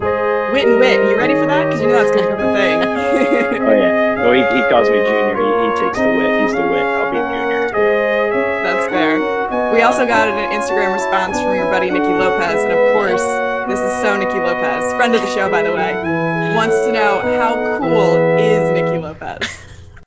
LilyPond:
<<
  \new Staff \with { instrumentName = "trumpet" } { \time 4/4 \tempo 4 = 101 dis''1 | gis''4 f''4 dis''4 f''4 | dis''4 cis''4 dis''4 f''4 | fis''4 dis''4 e''4 fis''4 |
gis''2 a''4 gis''4 | fis''4 e''4 fis''4 dis''4~ | dis''2 e''8 fis''8 gis''4 | fis''2 e''2 | }
  \new Staff \with { instrumentName = "horn" } { \time 4/4 c''4 ais'8 c''8 cis''4 c''4 | dis''4 cis''4 dis''4 cis''4 | c''4 ais'4 gis'2 | ais'4 c''4 cis''8 c''8 ais'4 |
dis''4 cis''2 b'4 | a'4 b'4 cis''4 b'4~ | b'2~ b'8 a'8 b'8 gis'8 | cis''4 b'8 a'8 gis'2 | }
  \new Staff \with { instrumentName = "trombone" } { \time 4/4 gis'4 ais'4 gis'8 g'8 gis'4~ | gis'1~ | gis'8 fis'8 f'4 dis'4 cis'4~ | cis'4 gis'2 fis'4~ |
fis'4 f'4 fis'8 e'8 d'8 e'8 | fis'4 b4 fis'2~ | fis'2 e'2~ | e'4 dis'4 b2 | }
  \new Staff \with { instrumentName = "tuba" } { \time 4/4 gis4 g4 dis4 gis4 | c'4 cis'4 c'4 cis'4 | gis4 ais4 c'4 cis'4 | ais4 gis4 cis'4 dis'8 cis'8 |
b4 cis'4 fis'4 b8 cis'8 | d'8 cis'8 gis4 ais4 b4~ | b2 gis8 fis8 e4 | a4 b4 e2 | }
>>